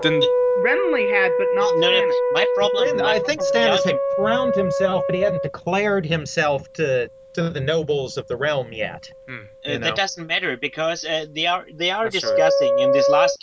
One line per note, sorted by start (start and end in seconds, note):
0.00 3.33 B4
3.36 5.54 C#5
5.54 12.21 C5
12.23 13.34 C#5